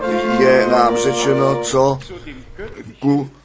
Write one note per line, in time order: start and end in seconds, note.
0.00 0.86 A3
0.00 1.72 F4
0.00 0.85 C5
0.00 0.44 F5
0.44 0.86 D#5
0.86 1.71 A#3
0.86 1.71 A#4
0.86 1.73 D5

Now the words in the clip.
je nám řečeno, co ku